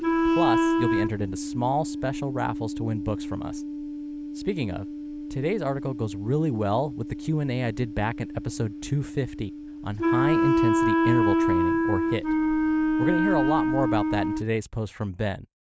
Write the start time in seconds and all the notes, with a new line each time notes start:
0.00 E4
1.08 D4
9.99 E4
12.20 D#4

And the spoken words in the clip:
Plus, you'll be entered into small special raffles to win books from us. Speaking of, today's article goes really well with the Q&A I did back in episode 250 on high intensity interval training or HIT. We're going to hear a lot more about that in today's post from Ben.